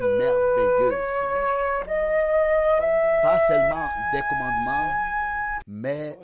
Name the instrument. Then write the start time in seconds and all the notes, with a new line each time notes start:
flute
0.00 B4
0.89 C#5
1.86 D#5
2.80 E5
3.74 G#5